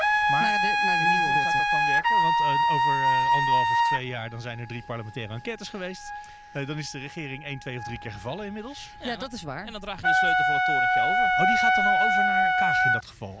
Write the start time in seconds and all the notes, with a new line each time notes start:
0.00 G#5
2.03 A#5
3.98 G#5
10.03 F#5